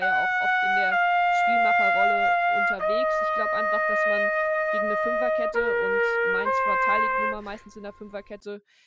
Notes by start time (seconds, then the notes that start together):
0.00 F#5
0.91 F5
2.79 D#5
5.54 A#4
6.44 C5